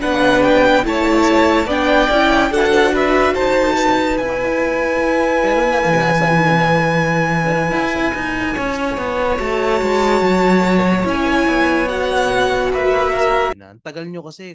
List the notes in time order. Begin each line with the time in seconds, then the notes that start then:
0.00 B3 D4 B4 F#5
0.43 G5
0.83 A3 E4 C#5 A5
1.65 B3 D4 D5 G5
2.10 C#4 E4
2.50 D4 F#4 A4 F#5
2.93 B4 E5
3.34 D#4 C5 A5
3.75 B4
4.17 E4 G#5
5.84 E3
7.71 E4
8.14 D#4
8.54 C#4 C#5
8.97 B3
9.37 A3 F#4 A5
9.81 G#3
10.21 F#3
11.03 C#4 E4 G#5
11.47 B3
11.88 F#4 F#5
12.72 A#3 B4 E5
13.11 A#4